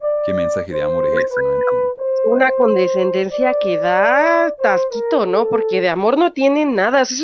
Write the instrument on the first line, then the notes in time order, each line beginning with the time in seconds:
horn
0.00 D5
0.71 C5
1.30 B4
1.97 C5
3.30 D5
4.58 C5
4.91 A#4
5.24 A4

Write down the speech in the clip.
qué mensaje de amor es ese, no entiendo una condescendencia que da tasquito, ¿no? Porque de amor no tienen nada.